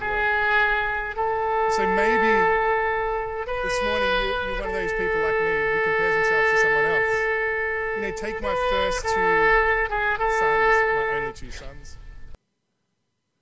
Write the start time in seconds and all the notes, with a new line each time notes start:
0.00 G#4
1.15 A4
3.46 B4
4.63 A4
8.42 B4
9.03 A4
9.89 G#4
10.18 A4